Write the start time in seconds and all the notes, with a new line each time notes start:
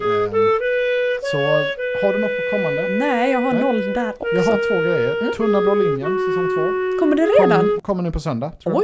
0.00 G#4
0.31 A4
0.60 B4
1.22 C#5
1.77 B4
4.22 A#4
5.38 G#4
6.01 F#4
7.20 G#4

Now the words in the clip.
Ehm, så har du något på kommande? Nej, jag har Nej. noll där också. Jag har två grejer. Mm. Tunna blå linjen, säsong två. Kommer det redan? Kom, kommer nu på söndag, tror jag.